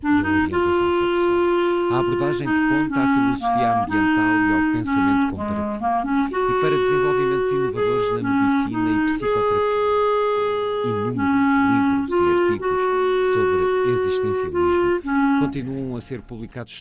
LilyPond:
\new Staff \with { instrumentName = "clarinet" } { \time 4/4 \tempo 4 = 124 d'8 dis'8 f'2.~ | f'4 dis'4 cis'4 ais4 | dis'2 cis'4 gis4 | ais8 cis'8 fis'2. |
gis'4 cis'4 dis'4 gis'4~ | gis'2. cis'4~ | cis'4 f'4 fis'2~ | fis'2 f'4 cis'4 | }